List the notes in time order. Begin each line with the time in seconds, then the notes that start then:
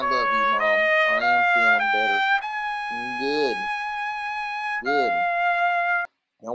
0.00 C#5
0.59 D#5
1.20 F5
1.79 G5
2.41 G#5
4.85 F5